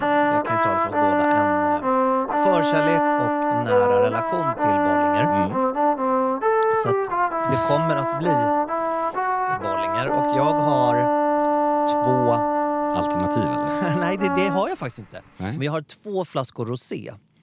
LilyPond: \new Staff \with { instrumentName = "trombone" } { \time 4/4 \tempo 4 = 131 d'4 e'4 d'2 | c'4 d'2. | b4 e'4 d'2 | c'8 d'8 c'4 a'4 g'8 f'8 |
e'2 d'4 e'4 | fis'4 e'4 d'2~ | d'1~ | d'2. cis'4 | }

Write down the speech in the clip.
jag kan ju tala för oss båda, en eh, förkärlek och nära relation till Bollinger. Mm. Så att det kommer att bli Bollinger och jag har två Alternativ eller? Nej, det, det har jag faktiskt inte. Nej. Men jag har två flaskor rosé.